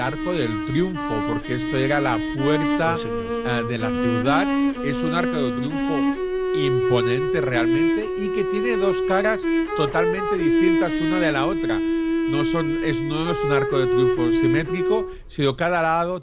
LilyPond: \new Staff \with { instrumentName = "viola" } { \time 4/4 \tempo 4 = 127 dis'2 d'4 dis'4~ | dis'4 d'4 ais2 | b4 cis'4 b2 | cis'4 fis'2. |
e'4 fis'2. | e'8 gis'8 a'8 gis'8 e'4 dis'4 | e'1 | gis'4 fis'4 e'4 fis'4 | }